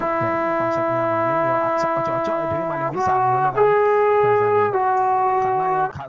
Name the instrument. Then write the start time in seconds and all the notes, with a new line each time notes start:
trombone
0.00 E4
2.93 F#4
3.56 G#4
4.73 F#4